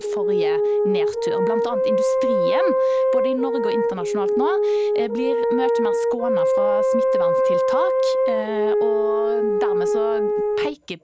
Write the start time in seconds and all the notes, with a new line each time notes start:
0.00 G#4
1.13 A#4
1.69 C5
3.38 A#4
3.97 G#4
5.08 A#4
6.18 C5
8.44 G#4